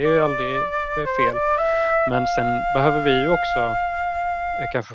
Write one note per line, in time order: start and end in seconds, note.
0.03 1.05 D5
1.05 1.31 C5
1.32 1.57 D5
1.57 2.10 E5
2.11 4.74 F5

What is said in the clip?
är ju aldrig eh, fel. Men sen behöver vi ju också, eh, kanske